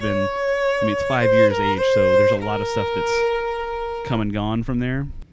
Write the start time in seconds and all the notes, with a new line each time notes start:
0.00 C#5
1.20 C5
1.50 A#4
1.77 C5
2.41 A#4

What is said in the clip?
been. I mean, it's five years age, so there's a lot of stuff that's come and gone from there,